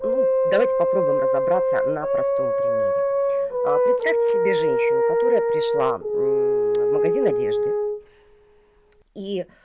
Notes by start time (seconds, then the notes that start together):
0.00 C5
1.99 C#5
3.50 B4
3.99 A#4
6.01 G#4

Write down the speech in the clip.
ну, давайте попробуем разобраться на простом примере. А, представьте себе женщину, которая пришла в магазин одежды и